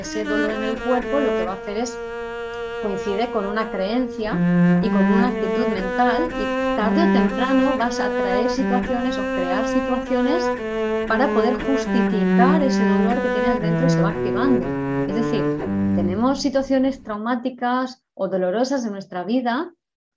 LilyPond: \new Staff \with { instrumentName = "cello" } { \time 4/4 \tempo 4 = 119 dis'8 d'8 c'8 ais8 a4 ais4~ | ais1~ | ais8 f4 g4 a4 b8~ | b8 c'4 g4 c'4 b8~ |
b4 g8 c'2~ c'8 | b4 a4 gis4 a8 g8 | fis4 g4 b4 e4 | b,4 cis4 d4 g,4 | }